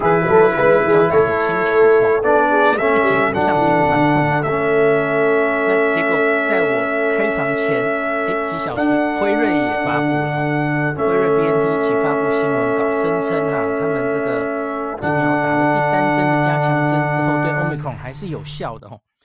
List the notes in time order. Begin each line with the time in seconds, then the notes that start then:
0.00 E3 E4 G#4 B4
0.28 F#3 A4
0.56 G#3 B4
0.83 E3 G#4
1.10 A3 A4 C#5
2.22 B3 D4 D5
2.50 G#4
2.77 A3 C#4 A4 E5
3.02 G3
3.33 F#3 D4 F#5
3.57 E3
3.89 D3
4.42 A3 E5
4.49 C#4
8.73 D4 F#5
9.84 D3
10.95 A3 C#4 E5
14.98 D3 D4 F#5